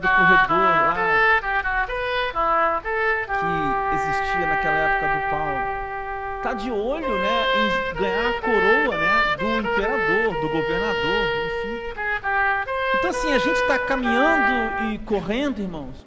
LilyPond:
\new Staff \with { instrumentName = "oboe" } { \time 4/4 \tempo 4 = 128 fis'4 e'4 a'4 g'8 fis'8 | b'4 e'4 a'4 g'4~ | g'1~ | g'2. c''4~ |
c''4 ais'4 a'4 d''4 | c''8 ais'8 a'4 ais'2~ | ais'4. gis'8 g'4 c''4 | b'2 g'2 | }